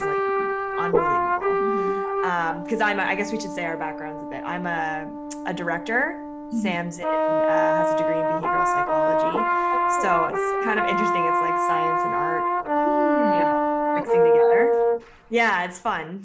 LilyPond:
\new Staff \with { instrumentName = "trombone" } { \time 4/4 \tempo 4 = 128 g'2 f'4 g'4~ | g'4 d'2.~ | d'1~ | d'2. dis'4~ |
dis'2 f'4 dis'4 | f'2 g'4 f'4~ | f'2. d'4~ | d'2 ais2 | }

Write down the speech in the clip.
is like unbelievable. Mhm. Um, because I'm, a, I guess we should say our backgrounds a bit. I'm a a director. Mhm. Sam's in uh, has a degree in behavioral psychology, so it's kind of interesting. It's like science and art Hmm. Yeah. mixing together. Yeah, it's fun.